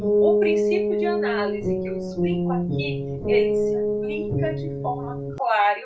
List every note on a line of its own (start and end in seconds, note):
0.00 1.61 G#3
1.64 2.16 F#3
2.16 2.68 F3
2.68 3.21 C#3
3.23 4.31 G#3
4.31 5.38 C#3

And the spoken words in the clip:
O princípio de análise que eu explico aqui, ele se aplica de forma clara e